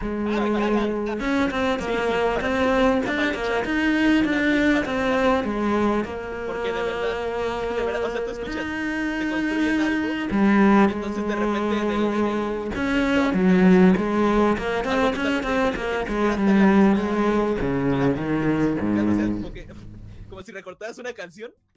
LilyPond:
\new Staff \with { instrumentName = "cello" } { \time 4/4 \tempo 4 = 99 gis2 cis'8 c'8 ais4 | c'4 d'8 ais8 dis'4 d'4 | c'4 gis4 ais2~ | ais2 dis'2~ |
dis'4 g4 gis2~ | gis4 cis'4 fis4 gis4 | ais8 c'8 cis'8 c'8 ais8 gis8 g4 | gis4 cis4 dis4 gis,4 | }